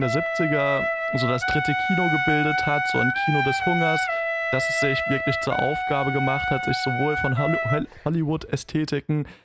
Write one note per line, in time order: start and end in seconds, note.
0.00 1.40 E5
1.40 3.15 F#5
3.15 3.61 G5
3.61 4.08 F#5
4.08 5.48 E5
5.50 7.36 F#5
7.36 7.82 E5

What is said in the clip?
der 70er so das dritte Kino gebildet hat, so ein Kino des Hungers, dass es sich wirklich zur Aufgabe gemacht hat, sich sowohl von Hollywood-Ästhetiken